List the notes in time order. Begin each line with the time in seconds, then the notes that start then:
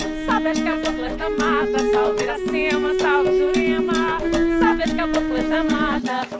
0.00 D#4
1.18 G#4
2.36 F#4
4.22 E4
4.80 D#4